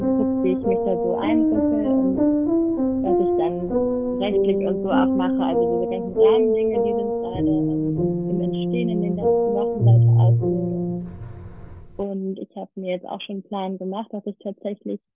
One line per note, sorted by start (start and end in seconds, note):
0.00 0.61 C4
0.63 1.22 A#3
1.22 1.53 D#4
1.54 1.84 D4
1.84 2.14 C4
2.17 2.46 D4
2.46 2.76 E4
2.76 3.06 C4
3.06 3.67 F4
3.70 4.30 B3
4.30 4.91 G3
4.91 5.52 C4
5.52 6.13 A#3
6.15 6.73 A3
6.73 7.34 A#3
7.34 7.95 D#3
7.97 9.19 F3
9.21 9.79 A#3
9.79 10.40 A#2
10.41 11.02 F3